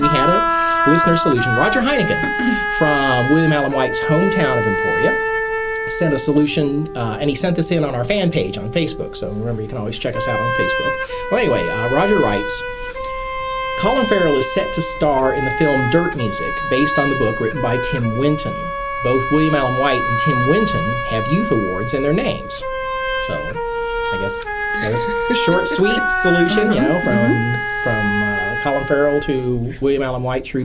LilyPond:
\new Staff \with { instrumentName = "oboe" } { \time 4/4 \tempo 4 = 65 e'4. fis'8 gis'2 | a'2. g'4~ | g'2. c''4 | b'2 c''2~ |
c''8 gis'4 cis''4. b'8 cis''8~ | cis''1~ | cis''8 c''4 ais'4 gis'8 ais'4 | fis'4 gis'2. | }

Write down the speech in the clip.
we had a listener solution. Roger Heineken from William Allen White's hometown of Emporia sent a solution, uh, and he sent this in on our fan page on Facebook. So remember, you can always check us out on Facebook. Well, anyway, uh, Roger writes. Colin Farrell is set to star in the film Dirt Music, based on the book written by Tim Winton. Both William Allen White and Tim Winton have youth awards in their names. So, I guess there's a short, sweet solution, mm-hmm, you know, from mm-hmm. from uh, Colin Farrell to William Allen White through